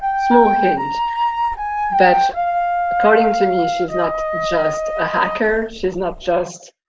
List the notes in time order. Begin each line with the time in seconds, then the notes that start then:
0.00 G5
0.77 A#5
1.57 G#5
1.93 G5
2.33 F5
3.87 D#5